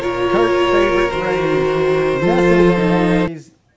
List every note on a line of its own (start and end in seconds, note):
0.00 1.10 A#2
0.00 1.09 F4
0.00 2.19 A#4
0.00 1.10 C#5
1.10 2.20 D#3
1.10 2.20 F#4
1.10 3.28 C5
2.20 3.28 F3
2.20 2.75 F4
2.20 3.28 A4
2.76 3.28 D#4